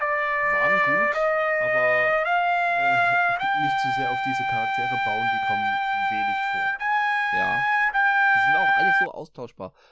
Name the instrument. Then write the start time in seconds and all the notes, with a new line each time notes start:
trumpet
0.00 D5
1.14 D#5
2.24 F5
3.39 G5
6.79 G#5
7.93 G5